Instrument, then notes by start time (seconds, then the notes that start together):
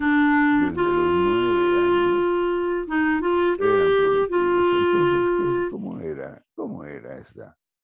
clarinet
0.00 D4
0.74 F4
2.87 D#4
3.20 F4
3.58 G4
4.29 F4